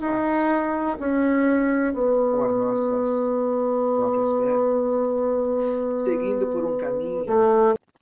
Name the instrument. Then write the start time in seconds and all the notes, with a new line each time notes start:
bassoon
0.00 D#4
0.99 C#4
1.93 B3
7.27 A3